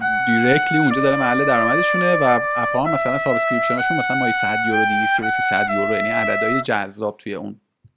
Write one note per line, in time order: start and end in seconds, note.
0.00 0.90 F#5
0.90 2.80 D5
2.85 3.77 E5
3.77 4.72 F#5
4.72 5.20 G5
5.22 5.68 F#5
5.68 6.64 E5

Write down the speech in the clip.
directly اونجا داره محل درآمدشونه و app ا هم مثلا subscription شون مثلا ماهی 100 یورو 200 یورو 300 یورو یعنی عددهای جذاب توی اون